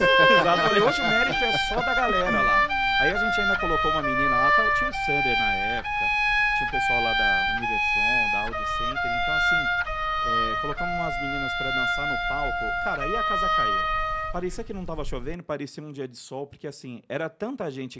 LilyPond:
\new Staff \with { instrumentName = "oboe" } { \time 4/4 \tempo 4 = 134 c''4 dis''4 f''4 g''4 | f''8 dis''8 d''4 g''4 f''4 | dis''4 d''2 g''4~ | g''4 gis''2 g''4~ |
g''4 gis''2 dis''4 | f''2 dis''2 | f''1~ | f''4 dis''2. | }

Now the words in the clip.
eu falei, hoje o mérito é só da galera lá. Aí a gente ainda colocou uma menina lá, tá- tinha o Sander na época, tinha o pessoal lá da Universon, da Audio Center. Então, assim, é, colocamos umas meninas para dançar no palco. Cara, aí a casa caiu. Parecia que não tava chovendo, parecia um dia de sol, porque assim, era tanta gente